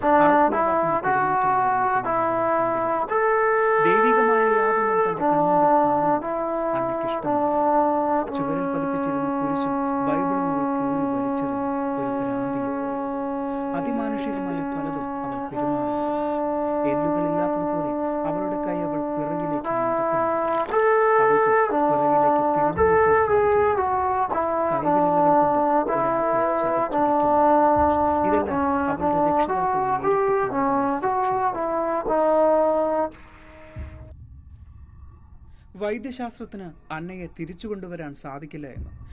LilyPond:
\new Staff \with { instrumentName = "trombone" } { \time 4/4 \tempo 4 = 58 d'8 e'8 fis'4 e'4 a'4~ | a'4 d'4 e'4 d'4 | cis'1~ | cis'2. d'4~ |
d'2. e'4 | a'4 d'4 a'8 gis'8 fis'8 e'8 | d'4 e'4 d'4. cis'8 | d'8 fis'8 g'8 cis'8 fis'8 e'8 dis'4 | }